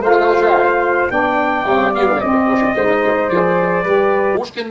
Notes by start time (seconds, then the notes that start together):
0.00 A3 F4 C5 F5
1.09 B3 D4 D5 G5
1.65 G3 C4
1.93 B3 F5
2.20 C4 D#5
2.75 G#3 D#4 C5
3.29 F3 G#4 D5
3.83 G3 G4 B4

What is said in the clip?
продолжает Ирвинга, Вашингтона Ир, Ирвинга, Пушкин